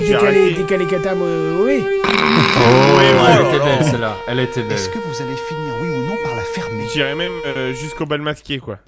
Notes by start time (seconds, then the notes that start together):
0.00 G#4
0.53 G4
2.57 F4
3.61 A#4